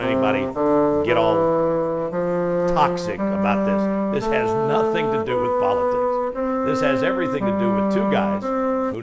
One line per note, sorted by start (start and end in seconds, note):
0.00 0.52 C3
0.54 1.05 D3
1.05 2.11 E3
2.11 3.16 F3
3.17 4.20 G3
4.20 5.25 A3
5.26 6.32 B3
6.34 7.39 C4
7.39 8.41 G3
8.41 8.93 C4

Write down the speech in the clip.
anybody get all toxic about this. This has nothing to do with politics. This has everything to do with two guys who